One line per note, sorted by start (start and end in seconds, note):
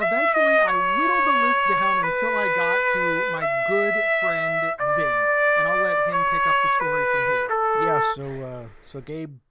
0.00 0.33 E5
0.33 0.67 D#5
0.67 2.02 C#5
2.02 3.39 B4
3.40 4.77 E5
4.79 6.12 D5
6.12 6.80 C#5
6.80 7.48 B4
7.49 8.18 A4